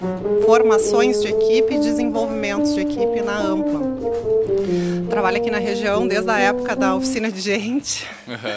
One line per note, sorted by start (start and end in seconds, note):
0.01 0.22 F#3
0.23 0.41 G#3
0.41 0.83 A3
0.84 1.27 G#3
1.29 1.71 A3
1.71 2.12 D4
2.12 2.54 C#4
2.54 2.96 D4
2.96 3.38 A#3
3.39 3.58 D#4
3.58 3.78 D4
3.78 3.99 C4
4.01 4.23 A#3
4.23 4.44 A3
4.47 4.66 G3
4.66 5.07 F3
5.07 5.92 A#3
5.93 6.36 F#3
6.36 6.75 B3
6.75 7.18 C4